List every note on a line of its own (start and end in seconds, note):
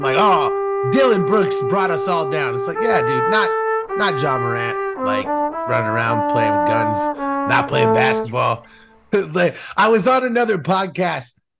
0.00 2.74 G4
2.74 3.85 A4
3.89 4.96 G4
4.96 5.24 C4
5.25 5.51 D4
5.51 6.06 E4
6.07 7.16 D4
7.16 7.71 C#4
7.72 8.27 A3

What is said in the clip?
Like, oh, Dillon Brooks brought us all down. It's like, yeah, dude, not not Ja Morant, like running around playing with guns, not playing basketball. like, I was on another podcast